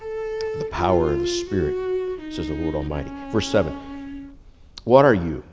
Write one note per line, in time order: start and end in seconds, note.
0.00 0.72 A4
0.76 1.47 F4
1.47 2.18 F#4
2.18 2.90 D#4
2.90 4.34 C#4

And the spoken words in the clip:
the power of the Spirit, says the Lord Almighty. Verse 7 What are you,